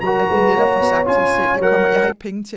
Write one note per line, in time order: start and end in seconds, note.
0.00 0.27 F#3
0.00 1.05 F#4
0.00 0.30 A#4
0.00 1.05 A#5
0.29 0.56 G#3
0.29 0.54 B4
0.54 0.80 A#3
0.54 2.12 C#5
0.80 1.06 B3
1.05 1.58 C#4
1.05 1.57 F4
1.05 1.59 G#5
1.58 2.11 F#3
1.58 2.12 A#4
1.58 2.12 F#5